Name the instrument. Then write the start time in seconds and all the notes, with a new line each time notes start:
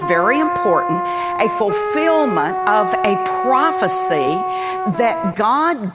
trombone
0.00 F4
1.67 G#4
2.48 F#4
4.93 E4